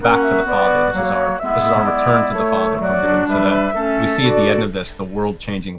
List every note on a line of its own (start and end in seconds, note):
0.00 0.45 A#3
0.00 0.43 C#4
0.00 1.41 F#4
0.00 0.22 F#5
0.22 0.45 E5
0.43 0.90 B3
0.43 0.92 B3
0.43 0.94 D5
0.93 1.40 F#3
0.93 1.40 A#3
0.93 1.38 C#5
1.38 2.32 G#3
1.38 2.35 B3
1.38 2.82 E4
1.38 1.85 E5
1.85 2.32 D5
2.32 2.79 A3
2.32 3.02 A3
2.32 2.80 C#5
2.79 3.26 F#3
2.79 3.29 F#4
2.79 3.28 D5
3.02 3.72 D4
3.26 3.73 G3
3.26 3.74 B4
3.26 4.20 E5
3.74 4.20 A3
3.74 4.20 C#4
3.74 4.68 A4
4.20 4.67 D3
4.20 4.67 F#4
4.20 4.67 D5